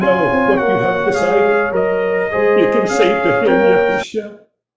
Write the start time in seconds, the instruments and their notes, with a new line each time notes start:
0.00 tuba C#4, trombone F4, horn C#5, trumpet G#5
0.31 tuba C4
0.56 tuba A#3, trombone F#4, trumpet F#5
1.14 tuba G#3, trombone G#4, trumpet F5
1.71 tuba F#3, trombone A#4, trumpet D#5
2.31 tuba G#3, trombone G#4, horn C5
2.89 tuba C#4, horn C#5, trumpet F5
3.45 tuba C4, trombone A#4, trumpet G5
3.60 tuba A#3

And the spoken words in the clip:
know what you have decided. You can say to him, Yahusha,